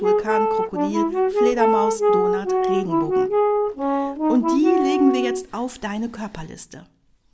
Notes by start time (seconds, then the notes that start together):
0.00 G#4
0.25 A4
0.71 D4
0.91 E4
1.10 F#4
1.32 G#4
1.55 A4
1.97 G#4
2.42 F#4
2.85 E4
3.06 F#4
3.27 G#4
3.74 C#4
4.16 D#4
4.39 E4
4.60 F#4